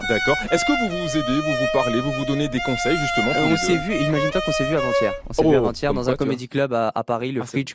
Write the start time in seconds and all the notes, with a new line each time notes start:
0.00 F#5
0.47 F5
0.89 D#5
2.56 F5
3.89 D#5
4.14 C#5
4.31 D#5
4.77 C#5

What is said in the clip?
D'accord. Est-ce que vous vous aidez, vous vous parlez, vous vous donnez des conseils justement tous on s'est vu. Imagine-toi qu'on s'est vu avant-hier. On s'est Oh, vu avant-hier dans un comédie club à, à Paris, le Ah, Fridge